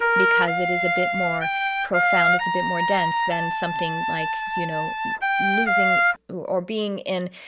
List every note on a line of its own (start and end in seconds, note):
0.00 0.46 A#4
0.46 1.40 F5
1.40 1.87 G5
1.93 2.39 F5
2.39 3.30 A#5
3.30 5.19 A5
5.20 5.66 G5
5.66 6.13 F5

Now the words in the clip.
because it is a bit more profound it's a bit more dense than something like you know losing or being in